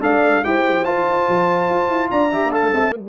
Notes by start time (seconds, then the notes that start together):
0.00 D4 A4 D5 F5
0.44 E4 G4 C5 G5
0.84 F4 A5
1.28 F3
1.69 F4
1.88 E4
2.10 D4 D5 A#5
2.31 G4 E5
2.51 A4 F5 A5
2.72 C4 E5